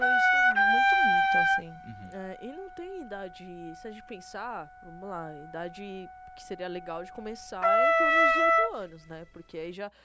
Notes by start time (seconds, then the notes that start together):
0.00 F#5
0.55 G5
1.63 F#5
7.61 E5